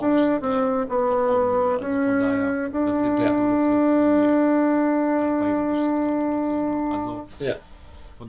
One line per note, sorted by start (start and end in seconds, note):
0.00 0.40 D4
0.40 0.86 C4
0.88 1.79 B3
1.80 2.71 C#4
2.71 7.26 D4